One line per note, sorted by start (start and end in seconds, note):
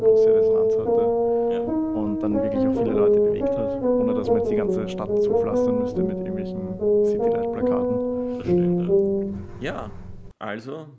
0.00 0.85 A3
0.85 1.67 A#3
1.67 2.30 D#4
2.33 2.54 C#4
2.54 2.75 C4
2.75 2.86 A#3
2.87 2.93 C4
2.93 3.35 G#3
3.39 3.81 C#4
3.81 4.23 B3
4.27 4.45 A#3
4.45 4.65 G#3
4.65 5.07 F#3
5.07 5.28 G#3
5.29 5.50 A#3
5.51 5.93 B3
5.95 6.79 F#3
6.79 7.19 G#3
7.19 7.60 A#3
7.60 8.44 B3
8.46 8.87 F3
8.87 9.29 G3